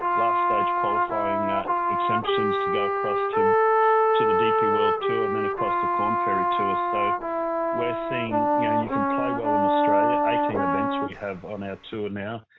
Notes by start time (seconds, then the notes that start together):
0.00 F4
1.09 E4
1.67 F4
2.24 G4
3.32 A4
5.00 G4
5.57 F4
7.20 E4
8.30 D4
8.88 C#4
9.42 D4
10.55 C#4